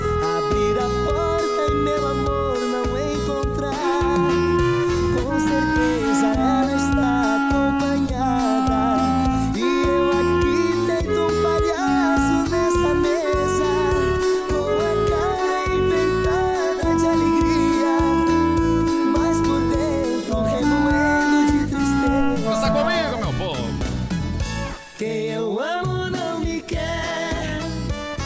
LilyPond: \new Staff \with { instrumentName = "clarinet" } { \time 4/4 \tempo 4 = 83 gis'1~ | gis'4~ gis'16 f'2 dis'8.~ | dis'16 cis'8 c'8 cis'2 c'8.~ | c'4~ c'16 f'2 gis'8.~ |
gis'16 cis'4 f'4 fis'4.~ fis'16~ | fis'16 gis'4 fis'2 e'8.~ | e'1 | a8 d'4. cis'4 a4 | }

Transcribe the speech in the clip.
abrir a porta e meu amor não encontrar. Com certeza ela está acompanhada. E eu aqui feito um palhaço nessa mesa. Com a cara enfeitada de alegria. Quem eu amo não me quer.